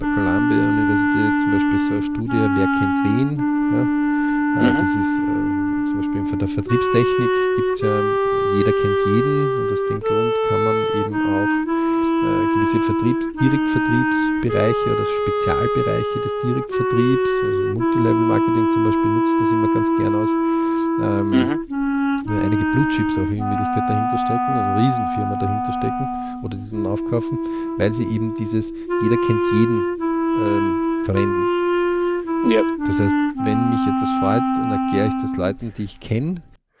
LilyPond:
\new Staff \with { instrumentName = "clarinet" } { \time 4/4 \tempo 4 = 54 d'2 cis'4 d'4~ | d'2 fis'4 g'4~ | g'4 a'4 dis'8 e'4. | dis'4 gis'2 fis'4 |
e'2.~ e'8 cis'8 | dis'4 b2. | e'2 f'4 e'4 | f'4 e'8 d'8 c'2 | }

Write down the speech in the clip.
der Columbia Universität zum Beispiel so eine Studie, wer kennt wen. Ja? Äh, mhm. Das ist äh, zum Beispiel in der Vertriebstechnik gibt es ja, jeder kennt jeden und aus dem Grund kann man eben auch äh, gewisse Vertriebs-, Direktvertriebsbereiche oder Spezialbereiche des Direktvertriebs, also Multilevel-Marketing zum Beispiel nutzt das immer ganz gern aus. Ähm, mhm einige Blue Chips auch in Wirklichkeit dahinter stecken, also Riesenfirmen dahinter stecken oder die dann aufkaufen, weil sie eben dieses jeder kennt jeden ähm, verwenden. Ja. Das heißt, wenn mich etwas freut, dann erkläre ich das Leuten, die ich kenne.